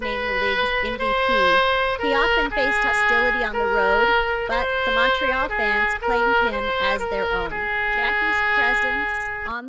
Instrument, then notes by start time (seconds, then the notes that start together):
oboe
0.01 B4
0.98 C5
1.98 A#4
2.50 G#4
3.53 A#4
4.50 C5
5.49 G#4
6.01 A#4
6.51 C5
6.99 A#4
7.50 G#4